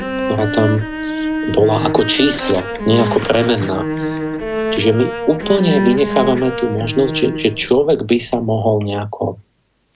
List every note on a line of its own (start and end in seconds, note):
0.00 0.38 C4
0.38 0.78 D4
0.80 1.60 D#4
1.61 1.98 D#3
1.98 2.17 D#4
2.17 2.37 D4
2.38 2.58 C4
2.60 2.79 A#3
2.79 3.19 G#3
3.20 3.60 A#3
3.61 4.39 D#3
4.39 4.79 A3
4.79 5.39 A#3
5.41 5.60 G#3
5.60 5.98 G3
5.98 6.38 G#3
6.38 6.78 A#3
6.81 7.61 D#3